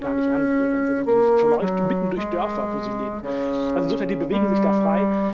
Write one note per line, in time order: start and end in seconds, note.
0.00 1.05 C#4
1.05 1.59 A#3
1.60 2.14 F#3
2.16 3.21 G#3
3.21 4.29 C#3
4.31 5.33 G3